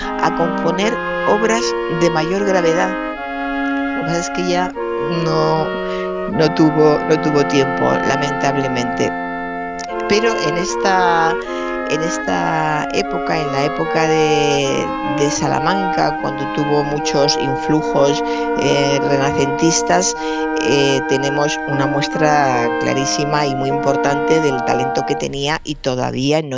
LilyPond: <<
  \new Staff \with { instrumentName = "flute" } { \time 4/4 \tempo 4 = 76 gis'8 ais'8 c''4 cis''4 dis''4 | f''2 cis''4 dis''4 | f''1~ | f''4. cis''4 dis''4 f''8~ |
f''4. g''4 gis''4 g''8~ | g''8 gis''4 g''4 f''4.~ | f''4. g''2~ g''8~ | g''4 f''2 g''4 | }
  \new Staff \with { instrumentName = "oboe" } { \time 4/4 dis'4 gis'4 ais'4 gis'4~ | gis'2 ais'2 | a'1~ | a'8 c''4 ais'4 gis'4.~ |
gis'8 cis''2 c''4 ais'8~ | ais'8 c''4 ais'2~ ais'8~ | ais'1 | c''2 ais'2 | }
  \new Staff \with { instrumentName = "clarinet" } { \time 4/4 c'4 f'2 dis'4 | cis'2 f'4 fis'4 | c'1~ | c'8 f'4. fis'8 f'8 dis'8 cis'8~ |
cis'8 gis'4 ais'4 dis'4.~ | dis'2~ dis'8 d'4.~ | d'4. dis'2~ dis'8~ | dis'2 d'4 ais4 | }
  \new Staff \with { instrumentName = "bassoon" } { \time 4/4 gis8 g8 f4 ais4 c'4 | cis'2 ais8 gis8 fis4 | f1~ | f8 a4 ais4 c'4 cis'8~ |
cis'4 c'8 ais4 c'8 d'8 dis'8~ | dis'8 gis4 dis4 ais4.~ | ais4. dis4. dis'8 d'8 | c'8 ais8 gis4 ais4 dis4 | }
>>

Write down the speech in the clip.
a componer obras de mayor gravedad. Lo que pasa es que ya no, no, tuvo, no tuvo tiempo, lamentablemente. Pero en esta, en esta época, en la época de, Salamanca, cuando tuvo muchos influjos eh, renacentistas, eh, tenemos una muestra clarísima y muy importante del talento que tenía y todavía no